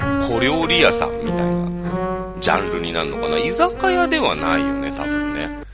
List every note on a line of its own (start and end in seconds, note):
0.00 0.30 C#4
0.31 0.62 C4
0.63 1.26 A#3
1.26 1.89 F3
1.89 2.51 F#3
2.51 3.13 G#3
3.13 3.75 A#3
3.75 4.37 C4
4.37 4.99 C#4
4.99 5.62 D4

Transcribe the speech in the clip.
小料理屋さんみたいなジャンルになるのかな。居酒屋ではないよね、多分ね。